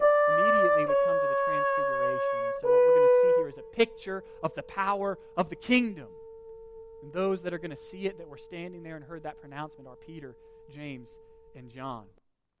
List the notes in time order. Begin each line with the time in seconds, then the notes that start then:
0.00 D5
0.87 C#5
2.63 B4
3.49 A4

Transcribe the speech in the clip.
immediately we come to the transfiguration. And so what we're going to see here is a picture of the power of the kingdom. And those that are going to see it, that were standing there and heard that pronouncement, are Peter, James, and John.